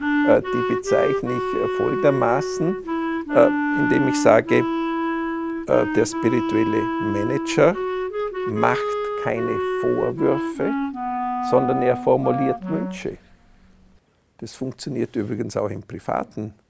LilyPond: \new Staff \with { instrumentName = "clarinet" } { \time 4/4 \tempo 4 = 148 d'4 fis'4 g'4 fis'4~ | fis'2. e'4 | d'2. e'4~ | e'2 dis'4 e'4~ |
e'2. fis'4 | gis'8 fis'8 gis'2 fis'4~ | fis'4 e'4 cis'4 b4~ | b2 ais4 fis4 | }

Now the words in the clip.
äh, die bezeichne ich äh, folgendermaßen, indem ich sage, der spirituelle Manager macht keine Vorwürfe, sondern er formuliert Wünsche. Das funktioniert übrigens auch im Privaten